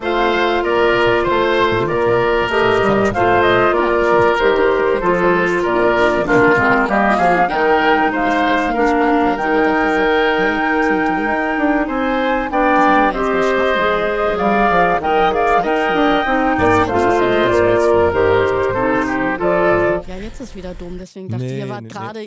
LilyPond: <<
  \new Staff \with { instrumentName = "flute" } { \time 4/4 \tempo 4 = 96 f''4 d''4 c''4 d''4 | dis''4 f''8 dis''8 d''4 c''4~ | c''4 d''4 ais'4 dis''8 f''8 | g''4 f''2 g''4~ |
g''2. gis''4 | g''4 dis''2 f''4 | g''8 f''8 g''2 f''8 dis''8 | d''4 c''2 d''4 | }
  \new Staff \with { instrumentName = "oboe" } { \time 4/4 c''4 ais'4 c''4 ais'4~ | ais'4 c''4 ais'2 | a'4 ais'4 f'4 g'8 gis'8 | ais'4 c''4 ais'2~ |
ais'2. c''4 | d''4 c''2 d''4 | dis''8 d''8 dis''4. d''8 c''4~ | c''8 ais'4. a'8 g'8 a'4 | }
  \new Staff \with { instrumentName = "clarinet" } { \time 4/4 f'1 | g'4 f'2 g'4 | f'2 d'8 c'8 ais4 | dis'2 d'4 dis'4~ |
dis'1 | d'4 g'4 gis'2 | ais'8 gis'8 ais'4 dis'4 f'4~ | f'4 g'4 dis'4 f'4 | }
  \new Staff \with { instrumentName = "bassoon" } { \time 4/4 a4 ais4 a4 ais4 | a8 g8 a4 ais4 dis4 | f4 ais,4 ais8 gis8 g8 f8 | dis4 gis4 ais4 dis4~ |
dis2 dis'8 d'8 c'4 | b4 c'4 gis4 g8 f8 | dis4 dis'8 d'8 c'8 ais8 a4 | ais4 dis4 c4 f4 | }
>>